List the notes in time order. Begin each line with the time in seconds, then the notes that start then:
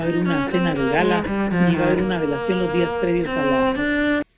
0.02 D#4
0.25 C#4
0.51 C4
0.75 A#3
0.98 G#3
1.26 G3
1.51 F3
1.73 D#3
2.00 A#3
3.26 C4
3.75 D4